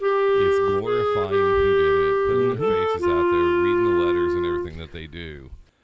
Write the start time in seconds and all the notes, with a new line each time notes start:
0.00 G4
0.83 G#4
1.29 G4
2.57 A4
2.99 F4